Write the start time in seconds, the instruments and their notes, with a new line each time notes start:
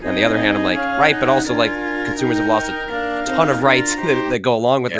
0.00 tuba C4, cello D#4, oboe G#4, clarinet D#5
0.74 cello C#4, tuba C#4, clarinet F5
1.09 cello D#4, clarinet F#5
1.45 tuba D4, cello F4, oboe A#4, clarinet G#5
2.16 cello D#4, tuba D#4, clarinet G5
2.89 tuba A#3, cello D4, clarinet F5
3.25 tuba C4, cello D#4
3.61 tuba D4, cello F4, clarinet A#5
3.96 tuba D#4, cello G4, oboe C5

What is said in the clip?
On the other hand, I'm like, right, but also like consumers have lost a ton of rights that, that go along with Yeah.